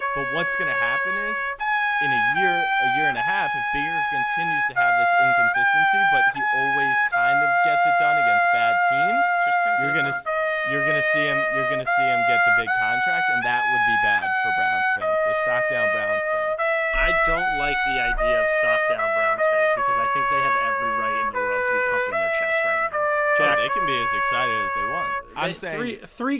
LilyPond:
\new Staff \with { instrumentName = "trumpet" } { \time 4/4 \tempo 4 = 76 cis''2 gis''4 g''4 | gis''2 f''4 g''4 | gis''4 f''2.~ | f''4 dis''2 f''4 |
fis''4 gis''4 fis''4 dis''4~ | dis''4 e''4 fis''4 dis''4 | e''8 dis''8 cis''2 b'4 | e''4 d''4 cis''2 | }